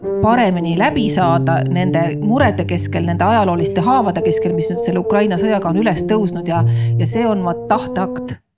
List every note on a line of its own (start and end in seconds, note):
0.02 0.29 G3
0.29 0.58 F#3
0.58 0.87 E3
0.89 1.18 D3
1.20 1.80 C3
1.80 2.37 D3
2.37 3.56 G2
3.56 4.15 G3
4.19 4.73 A3
4.73 5.02 A#3
5.02 5.32 A3
5.35 5.64 G3
5.64 5.94 D#3
5.95 6.54 F3
6.55 7.12 A#2
7.12 7.71 A#3
7.71 8.31 B3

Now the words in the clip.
paremini läbi saada nende murede keskel, nende ajalooliste haavade keskel, mis nüüd selle Ukraina sõjaga on üles tõusnud ja, ja see on vaat tahteakt.